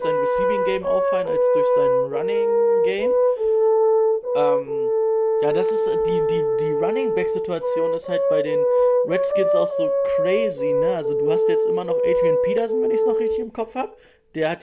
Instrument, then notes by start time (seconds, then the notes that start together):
horn
0.00 B4
0.82 C#5
1.25 B4
2.11 A#4
2.98 B4
3.36 A4
4.23 B4
4.67 A4
7.59 B4
8.02 C#5
8.45 B4
9.07 C#5
9.29 D5
9.69 C#5
10.56 B4
11.01 A4
11.84 B4
12.66 A4